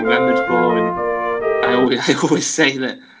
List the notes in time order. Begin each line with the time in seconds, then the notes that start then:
0.00 A3 C4 C5 F5
0.46 F3 F4 A4
0.68 D#5
0.96 A#3 A#4 D5
1.40 A3 G4 D#5
1.63 G3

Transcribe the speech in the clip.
remembered for. And I always I always say that